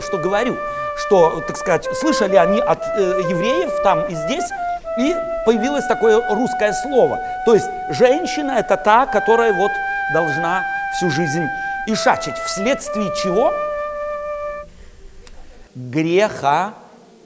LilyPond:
\new Staff \with { instrumentName = "flute" } { \time 4/4 \tempo 4 = 131 d''1 | c''4 d''4 e''8 d''8 c''4 | d''4 e''8 f''16 g''16 f''8 e''4. | fis''1~ |
fis''2.~ fis''8. g''16~ | g''1~ | g''2 e''2 | d''1 | }